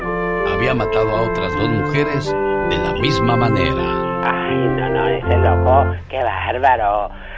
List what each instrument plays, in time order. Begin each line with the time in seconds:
0.00 tuba F3, trombone F4, horn A4, trumpet D5
0.38 tuba G3
0.77 tuba A3, trombone E4, trumpet C5
1.13 tuba F3
1.52 tuba D3, trombone F4
1.91 trombone E4
2.23 tuba G3, trombone D4, horn G4, trumpet B4
2.61 tuba F3
2.99 tuba E3, trombone C4, trumpet C5
3.36 tuba C3
3.73 tuba F3, trumpet A4
4.11 horn F4
4.47 tuba C3, trumpet G4
4.83 trombone A#3, horn E4
5.22 tuba F2, trombone A3, horn C4, trumpet F4